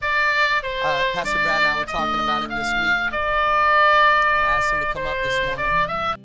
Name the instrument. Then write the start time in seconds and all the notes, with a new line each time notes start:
oboe
0.01 D5
0.62 C5
1.24 D5
1.86 D#5
2.49 F5
3.11 D5
4.95 C5
5.57 D5
5.87 E5